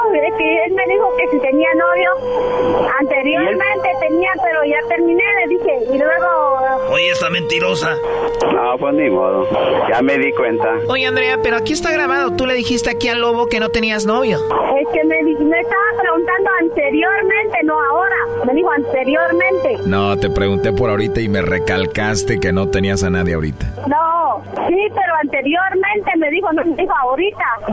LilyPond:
\new Staff \with { instrumentName = "horn" } { \time 4/4 \tempo 4 = 82 a'4 b'4 c''4 b'4 | c''2 ais'2 | c''2 ais'2 | c''4. ais'4. a'4 |
f'4 ais'2 a'4 | ais'2. a'4 | ais'2 c''4 g'4~ | g'4 a'4 g'2 | }